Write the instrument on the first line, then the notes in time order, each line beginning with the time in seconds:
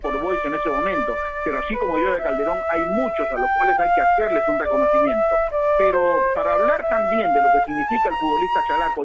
flute
0.02 D5
1.72 B4
2.17 E5
3.36 G5
3.78 F5
4.19 E5
4.64 D5
5.06 E5
5.51 D5
5.92 C5
6.35 D5
6.81 E5
7.22 F5
7.67 G#5
7.87 A5
8.09 A#5